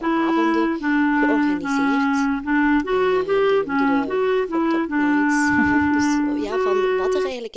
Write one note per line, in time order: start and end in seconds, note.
0.01 0.80 E4
0.80 1.61 D4
1.61 2.42 C#4
2.43 2.84 D4
2.84 3.24 F#4
3.25 3.65 G4
3.65 4.05 C#4
4.07 4.47 F#4
4.48 4.88 E4
4.88 6.48 D4
6.48 7.29 F#4